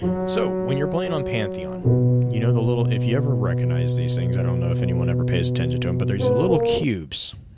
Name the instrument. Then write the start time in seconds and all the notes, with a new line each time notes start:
tuba
0.01 F#3
1.84 B2
6.19 B3
6.48 A#3